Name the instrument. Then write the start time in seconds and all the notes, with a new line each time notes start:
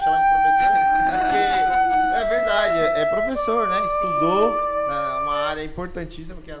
flute
0.00 G5
1.10 F#5
2.19 E5
3.34 D5